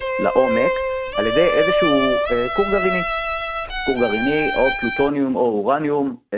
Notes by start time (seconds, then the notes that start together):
0.00 C5
1.12 D5
2.25 E5
3.69 F#5
3.96 G5